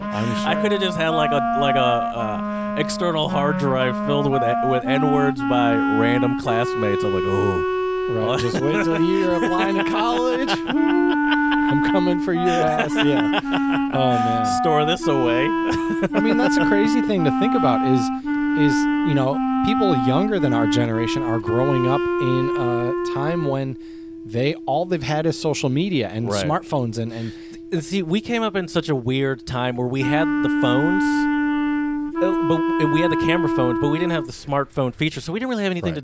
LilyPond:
\new Staff \with { instrumentName = "clarinet" } { \time 4/4 \tempo 4 = 56 gis4 ais4 gis4 fis8 gis8 | ais8 c'8 cis'4 fis'2 | e'2 d'4. b8 | d'8 cis'8 b4 e'4 d'4 |
c'4 d'4 c'4 d'8 e'8 | f'2 e'2~ | e'1 | d'2 e'2 | }